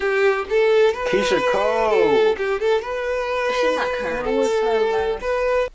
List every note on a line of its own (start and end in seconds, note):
0.00 0.45 G4
0.49 0.93 A4
0.93 1.88 B4
1.89 2.36 A4
2.37 2.60 G4
2.60 2.81 A4
2.81 4.23 B4
4.23 5.18 A4
5.21 5.68 B4